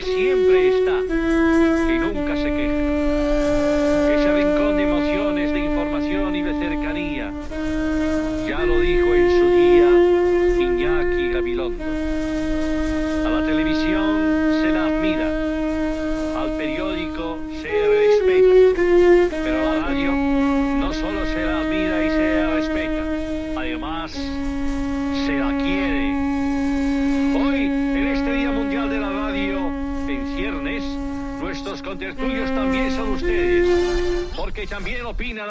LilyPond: \new Staff \with { instrumentName = "viola" } { \time 4/4 \tempo 4 = 56 fis'4 e'4 d'2~ | d'2. dis'4 | f'2. dis'4~ | dis'1~ |
dis'8 gis'8 fis'8 f'8 dis'8 cis'4 dis'8~ | dis'2~ dis'8 cis'4.~ | cis'1~ | cis'2 c'4 f'4 | }